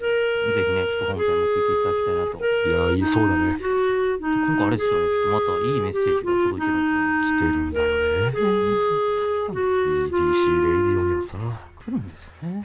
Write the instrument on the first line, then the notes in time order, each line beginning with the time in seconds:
clarinet
0.00 A#4
1.16 G#4
2.39 A#4
2.98 D#4
3.59 F#4
4.19 D#4
4.76 G#4
5.92 G4
6.23 F4
6.57 D#4
7.72 A#4
8.32 G#4
9.52 F#4
10.09 F4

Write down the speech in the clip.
ぜひねちょっと本編も聞いていただきたいなと。いやいいそうだね。で今回あれですよねちょっとまたいいメッセージが届いてるんですよね。来てるんだよね。また来たんですか？EDC レイディオにはさ。来るんですね。